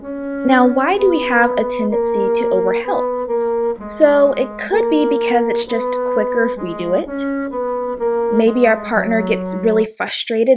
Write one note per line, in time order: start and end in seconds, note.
0.00 0.94 C#4
0.96 1.89 B3
1.89 2.83 A#3
2.83 3.27 B3
3.27 3.74 A#3
3.79 4.70 G#3
4.70 5.64 A#3
5.67 6.55 B3
6.55 7.02 G#3
7.06 7.50 C#4
7.50 7.96 B3
7.98 8.45 A#3
8.45 8.91 G#3
8.94 9.86 F#3